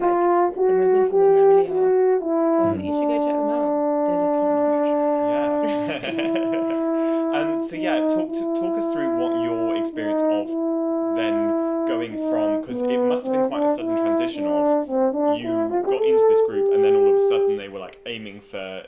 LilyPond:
\new Staff \with { instrumentName = "horn" } { \time 4/4 \tempo 4 = 109 f'4 fis'4 g'4 fis'4 | e'4 d'2.~ | d'2. e'4~ | e'2 dis'4 e'4~ |
e'2 dis'4 e'4~ | e'2 dis'4 b4 | c'8 d'8 e'4 d'4 c'8 d'8 | e'8 f'16 g'16 a'4 g'2 | }